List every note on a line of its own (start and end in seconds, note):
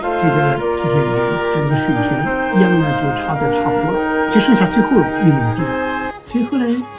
0.00 0.57 A3
0.00 1.67 F4
0.00 0.57 C5
0.00 0.58 F5
0.57 1.66 A#3
0.57 2.24 A#4
0.57 1.70 D5
1.66 1.93 D#4
1.66 3.36 D#4
1.66 2.81 G5
1.93 2.20 D4
2.24 2.50 C4
2.24 3.34 C5
2.50 2.78 A#3
2.78 3.34 G#3
2.78 3.92 F5
3.34 3.88 A#3
3.34 3.91 D4
3.34 5.56 A#4
3.88 4.99 D#3
3.88 6.11 D#4
3.88 5.55 G5
5.00 5.56 D#4
5.55 6.11 C4
5.55 6.11 C5
5.55 6.11 G#5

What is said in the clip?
这个梯田里面，就那个水田秧呢，就插的差不多了，就剩下最后一垄地了。所以后来，